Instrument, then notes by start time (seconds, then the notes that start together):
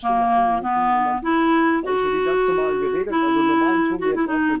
clarinet
0.02 A#3
0.62 B3
1.22 E4
1.83 F#4
3.09 E4
3.98 F#4
4.14 E4
4.26 D#4